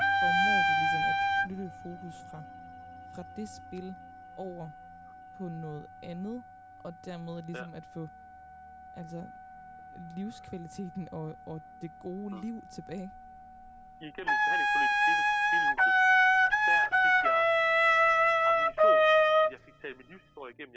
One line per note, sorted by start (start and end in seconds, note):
0.00 1.50 G5
1.50 14.25 F#5
14.26 15.76 G#5
15.77 16.50 F#5
16.50 16.87 G#5
16.91 17.24 F#5
17.24 18.74 E5
18.77 19.52 D#5